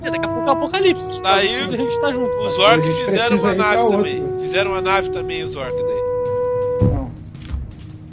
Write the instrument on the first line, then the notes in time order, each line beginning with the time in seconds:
horn
0.01 E4
0.70 F#4
1.76 A#4
2.10 B4
3.15 A#4
3.51 F#4
5.61 B4